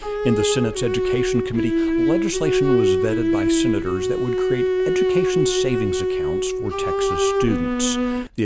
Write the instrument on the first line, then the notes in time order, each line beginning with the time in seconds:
viola
0.02 G#4
0.74 F#4
1.55 E4
2.32 F#4
3.08 E4
3.84 F#4
6.70 G4
7.47 B3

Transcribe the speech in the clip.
In the Senate's Education Committee, legislation was vetted by senators that would create education savings accounts for Texas students. The